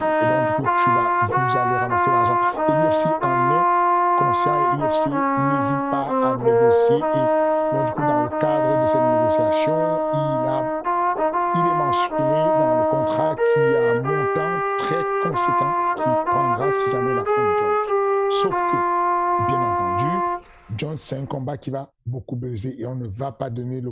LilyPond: \new Staff \with { instrumentName = "trombone" } { \time 4/4 \tempo 4 = 94 dis'4 f'4 fis'4 f'4 | dis'4 f'2~ f'8 dis'8 | cis'4. c'8 ais4 dis'4~ | dis'8 d'8 dis'2.~ |
dis'4 f'8 dis'16 f'4~ f'16 dis'4~ | dis'4 ais'4 g'2 | f'4 dis'8 f'8 g'4 gis'4 | g'4 f'2. | }